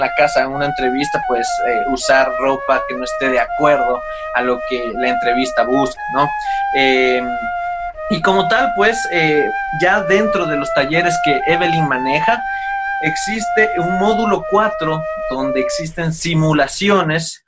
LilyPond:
\new Staff \with { instrumentName = "flute" } { \time 4/4 \tempo 4 = 121 f''4 fis''4 gis''8 fis''8 f''4 | dis''4 cis''4 dis''4 f''4 | dis''2 f''4 dis''4 | gis''4 g''4 f''2 |
dis''8 f''4. g''2 | d''4 e''4 f''4 g''4 | a''4 g''2 f''4~ | f''4 dis''2 d''4 | }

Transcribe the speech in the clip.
la casa en una entrevista, pues eh, usar ropa que no esté de acuerdo a lo que la entrevista busca, ¿no? Em, y como tal, pues eh, ya dentro de los talleres que Evelyn maneja, existe un módulo 4 donde existen simulaciones